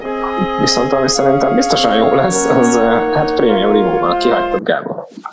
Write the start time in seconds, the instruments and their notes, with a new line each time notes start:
0.00 bassoon C4, clarinet G#4, oboe D#5, flute G#5
1.13 bassoon C#4, oboe C#5, flute F5
1.75 bassoon C4
2.29 bassoon A#3, clarinet C#4, flute F#5
2.88 clarinet D#4
3.45 clarinet F4, flute F5
4.02 bassoon G#3, oboe C5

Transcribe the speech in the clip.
Viszont ami szerintem biztosan jó lesz, az hát Premium Remove-val kihagytad Gábor.